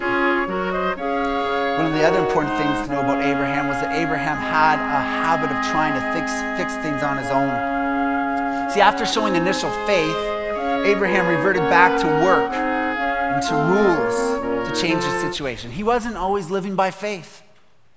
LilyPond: <<
  \new Staff \with { instrumentName = "flute" } { \time 4/4 \tempo 4 = 125 cis''4. dis''8 f''2 | fis''2 f''2~ | f''4 dis''2.~ | dis''2. f''4~ |
f''2~ f''8 fis''8 gis''4~ | gis''4 dis''4 f''8 dis''8 cis''4 | fis''2. f''4~ | f''8 dis''8 cis''2 c''4 | }
  \new Staff \with { instrumentName = "oboe" } { \time 4/4 gis'4 ais'8 c''8 cis''2~ | cis''4 c''4 gis'2~ | gis'1~ | gis'1~ |
gis'1 | c''2 cis''4 gis'4 | cis''8 b'8 ais'4 gis'2 | f'2 ais'4 a'4 | }
  \new Staff \with { instrumentName = "clarinet" } { \time 4/4 f'4 fis'4 gis'2 | fis'4 dis'4 cis'2~ | cis'4 c'2.~ | c'2. cis'4~ |
cis'2. dis'4 | gis'2. f'8 dis'8 | cis'2 dis'4 cis'4 | c'4 ais8 c'8 cis'8 dis'8 f'4 | }
  \new Staff \with { instrumentName = "bassoon" } { \time 4/4 cis'4 fis4 cis'4 cis4 | dis4 gis4 cis2~ | cis4 gis2.~ | gis2. cis4~ |
cis2 cis'4 c'4 | gis2 cis'4 b4 | ais2 c'4 cis'4 | a4 ais4 ais,4 f4 | }
>>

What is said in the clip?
One of the other important things to know about Abraham was that Abraham had a habit of trying to fix, fix things on his own. See, after showing initial faith, Abraham reverted back to work and to rules to change his situation. He wasn't always living by faith.